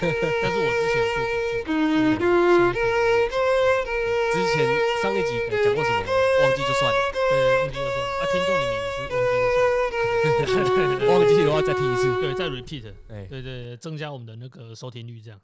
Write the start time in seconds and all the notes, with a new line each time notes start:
0.00 A#4
1.66 D#4
2.20 F4
2.73 A#4
3.31 C5
3.85 A#4
5.50 G#4
5.76 A#4
6.06 C5
6.57 C#5
7.13 C5
7.73 C#5
9.09 B4
9.91 A#4
10.46 F#4
10.99 G#4
11.53 F#4